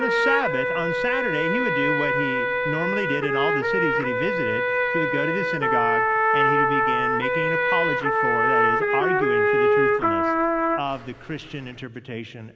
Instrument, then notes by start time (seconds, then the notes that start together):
trumpet
0.00 A#4
0.43 B4
3.21 G#4
3.61 A#4
4.03 B4
5.60 A4
7.21 B4
8.03 A4
8.81 G#4
9.00 F#4
9.21 G#4
10.02 E4